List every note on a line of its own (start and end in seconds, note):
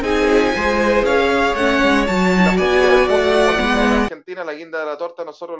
0.00 0.51 C4
0.00 0.53 D#4
0.00 0.54 G#4
0.00 1.04 G#5
0.55 1.02 G#3
0.55 1.58 G#4
0.55 1.05 C5
1.02 1.53 C#4
1.02 2.56 C#5
1.02 1.55 F5
1.53 1.79 A3
1.53 2.06 C#4
1.53 2.06 F#5
1.83 2.08 G#3
2.06 2.58 F#3
2.06 3.56 F#4
2.06 2.57 A5
2.56 3.07 B3
2.56 4.08 D5
2.56 3.08 G#5
3.07 3.58 A3
3.07 4.08 F#5
3.56 4.08 G#3
3.56 4.07 B3